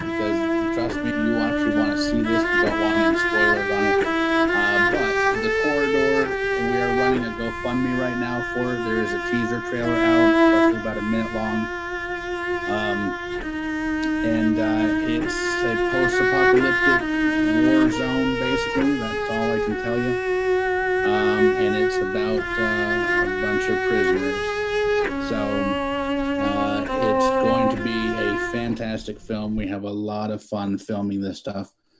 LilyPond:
\new Staff \with { instrumentName = "cello" } { \time 4/4 \tempo 4 = 67 e'4 d'4. e'16 f'16 e'8 f'8 | g'8 e'8 f'8 g'8 a'4 g'4 | f'2. e'4 | f'2. dis'4~ |
dis'4 f'4 fis'8 f'8 dis'4 | ais'4 gis'4 fis'2~ | fis'4 f'4 fis'4 gis'4 | cis'2 c'4 f'4 | }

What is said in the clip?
Because you trust me, you actually want to see this. You don't want any spoilers on it. Uh, but the corridor, and we are running a GoFundMe right now for it. There is a teaser trailer out. It's roughly about a minute long. Um, and uh, it's a post-apocalyptic war zone. Basically, that's all I can tell you um, and it's about uh, a bunch of prisoners. So uh, it's going to be a fantastic film. We have a lot of fun filming this stuff.